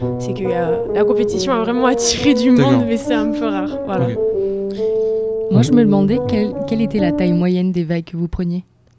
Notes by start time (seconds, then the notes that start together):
0.00 B2
0.44 B3
0.65 A#3
0.87 G#3
1.32 F#3
1.74 A#3
2.18 B3
2.62 C#4
3.04 D4
3.70 C#4
3.92 B3
4.14 A3
4.33 G3
4.76 A3
5.64 D3
6.11 B3
6.52 C#4
6.97 D4